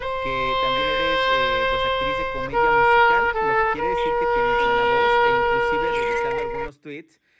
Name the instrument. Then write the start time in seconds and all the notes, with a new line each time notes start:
oboe
0.00 C5
2.52 A#4
3.34 A4
3.78 A#4